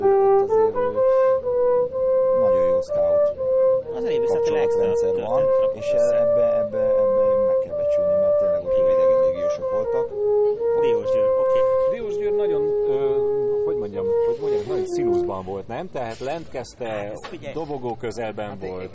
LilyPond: \new Staff \with { instrumentName = "horn" } { \time 4/4 \tempo 4 = 125 g'4 a'8 b'8 c''4 b'4 | c''2 d''4 c''4 | ais'2. c''4 | d''2 c''2 |
d''2 c''4. d''8 | c''8 ais'8 gis'4 ais'4 c''4~ | c''4 gis'2.~ | gis'4 ais'4 gis'8 fis'8 f'4 | }